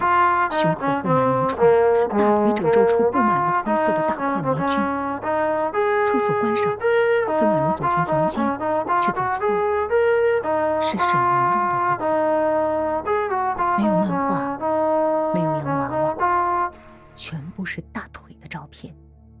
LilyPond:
\new Staff \with { instrumentName = "trombone" } { \time 4/4 \tempo 4 = 115 f'4 dis'8 cis'8 c'4 ais4 | gis4 ais4 f'4 dis'4 | cis'8 c'16 cis'4~ cis'16 dis'4 gis'4~ | gis'4 ais'4 dis'4 f'8 dis'8 |
cis'8 dis'8 f'8 fis'8 gis'4 ais'4 | dis'4 f'2 dis'4~ | dis'4 gis'8 fis'8 f'8 dis'8 cis'4 | dis'2 cis'8 dis'8 f'4 | }